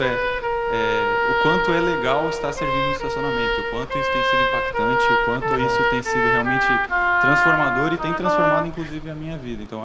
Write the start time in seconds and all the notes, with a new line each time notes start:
0.00 B4
0.41 A#4
2.55 C5
2.99 A#4
3.89 C5
4.73 A#4
5.41 A4
5.58 A#4
6.04 A4
6.44 G4
6.89 F4
7.97 D#4
8.23 D4